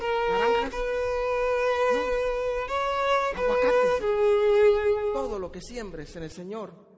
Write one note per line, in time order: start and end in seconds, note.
0.00 0.66 A#4
0.71 2.68 B4
2.68 3.34 C#5
3.36 4.00 B4
4.00 5.32 G#4